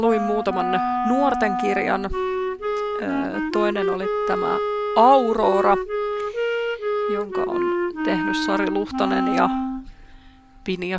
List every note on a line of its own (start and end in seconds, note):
0.00 0.46 A#3
0.46 2.09 B3
2.09 2.56 F#4
2.59 3.03 G#4
3.03 3.26 C#4
3.29 3.50 D#4
3.50 3.73 F4
3.73 3.97 G4
3.99 5.38 G#4
5.38 5.85 F#4
5.85 6.32 G#4
6.33 6.78 A#4
6.78 7.25 G#4
7.29 7.48 F#4
7.48 7.92 F4
7.92 8.86 D#4
8.90 9.83 C4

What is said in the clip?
luin muutaman nuorten kirjan. Toinen oli tämä Aurora, jonka on tehnyt Sari Luhtanen ja Pinja